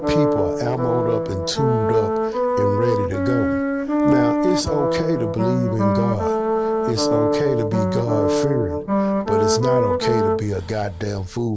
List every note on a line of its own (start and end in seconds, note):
0.00 0.75 D3
0.75 1.52 E3
1.54 2.31 A3
2.31 3.08 B3
3.11 3.86 C#4
3.86 4.63 D4
4.63 5.36 E3
5.36 5.75 F#3
5.78 6.16 G3
6.17 6.94 A3
6.94 7.70 D3
7.70 8.05 F#3
8.05 8.81 D3
8.87 9.24 G3
9.24 9.59 A3
9.59 9.98 B3
10.00 10.38 A3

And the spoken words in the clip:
people are ammoed up and tooled up and ready to go. Now, it's okay to believe in God. It's okay to be God fearing, but it's not okay to be a goddamn fool